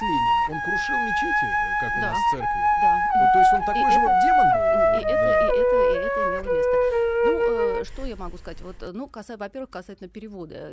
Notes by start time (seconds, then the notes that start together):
0.00 A#5
0.51 G#5
2.11 A#5
2.40 G#5
3.10 F#5
3.59 G#5
4.05 F#5
4.53 E5
5.02 D#5
5.48 B4
5.93 C#5
6.45 B4
6.90 A#4